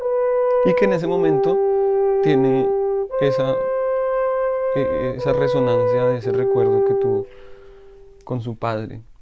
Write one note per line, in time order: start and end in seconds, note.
0.00 1.03 B4
1.03 3.09 G4
3.09 5.16 C5
5.17 6.21 B4
6.23 7.26 G4